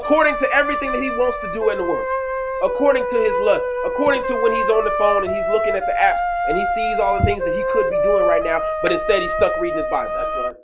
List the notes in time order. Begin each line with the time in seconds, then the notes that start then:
0.01 D5
1.60 C5
2.65 B4
4.22 C5
4.71 D5
5.25 E5
5.79 F5
7.38 C5
7.90 D5
8.40 D#5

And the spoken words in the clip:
according to everything that he wants to do in the world. According to his lust, according to when he's on the phone and he's looking at the apps and he sees all the things that he could be doing right now, but instead he's stuck reading his Bible. That's right.